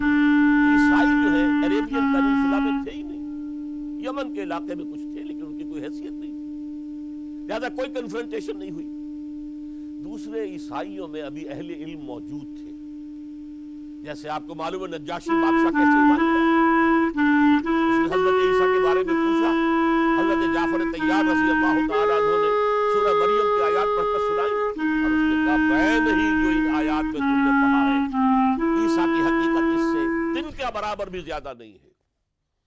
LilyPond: \new Staff \with { instrumentName = "clarinet" } { \time 4/4 \tempo 4 = 63 d'2 cis'4 d'4~ | d'1~ | d'1~ | d'1 |
e'8 d'8 e'4 d'8 e'8 fis'4 | e'2 dis'4 gis'4~ | gis'2 dis'2~ | dis'8 cis'4 c'8 e'2 | }